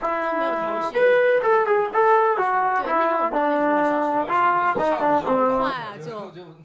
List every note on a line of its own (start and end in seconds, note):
0.01 0.94 E4
0.94 1.41 B4
1.42 1.66 A4
1.66 1.90 G#4
1.93 2.37 A4
2.37 2.85 F#4
2.85 3.32 E4
3.32 4.27 D4
4.28 4.76 F4
4.78 5.00 D#4
5.00 5.23 D4
5.25 5.73 C4